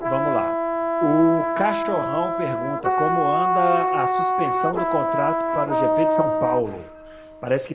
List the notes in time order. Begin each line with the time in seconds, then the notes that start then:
0.00 E4
2.84 F#4
4.76 E4
5.68 D#4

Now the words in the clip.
Vamos lá. O Cachorrão pergunta como anda a suspensão do contrato para o GP de São Paulo. Parece que